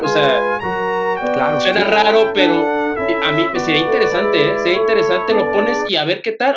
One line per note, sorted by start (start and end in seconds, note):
0.00 0.60 G#3
0.00 0.61 F4
0.00 0.59 B4
0.00 0.60 G#5
0.60 1.20 F#3
0.60 1.78 F#4
0.60 1.20 A#4
0.60 1.16 A#5
1.16 1.77 B3
1.16 1.75 D5
1.16 2.33 G5
1.75 2.35 C#4
1.75 2.36 E4
1.75 3.52 A4
2.35 2.94 D4
2.35 2.95 D4
2.35 2.95 F#5
2.95 3.53 C#4
2.95 3.54 E4
2.95 3.54 E5
3.53 3.82 B3
3.53 4.12 F#4
3.53 4.72 B4
3.53 4.71 D5
3.86 4.15 A3
4.14 4.74 G#3
4.14 5.30 E4
4.72 5.28 A3
4.72 5.60 A4
4.72 5.31 C#5
5.28 5.87 B3
5.28 5.89 D4
5.28 5.89 D5
5.60 5.89 G#4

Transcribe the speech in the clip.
O sea, claro. Suena raro, pero a mí me sería interesante, ¿eh? Sería interesante, lo pones y a ver qué tal.